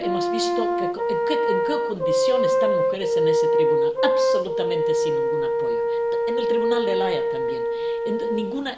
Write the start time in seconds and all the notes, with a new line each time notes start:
0.00 F4
0.96 A#4
1.99 C5
3.00 A#4
3.95 C5
4.46 A#4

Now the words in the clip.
hemos visto que, en, qué, condiciones están mujeres en ese tribunal, absolutamente sin ningún apoyo. En el tribunal de La Haya también, ninguna